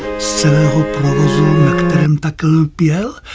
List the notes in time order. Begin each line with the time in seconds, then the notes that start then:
0.00 G#3 D#4 G#4 C5
1.03 G3 F4 C#5
1.58 F3